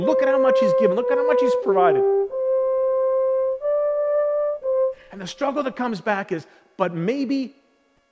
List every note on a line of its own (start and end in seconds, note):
0.00 0.97 C5
0.97 1.62 B4
1.62 2.28 G4
2.30 3.61 C5
3.61 4.59 D5
4.62 4.95 C5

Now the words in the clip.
Look at how much he's given. Look at how much he's provided. And the struggle that comes back is, but maybe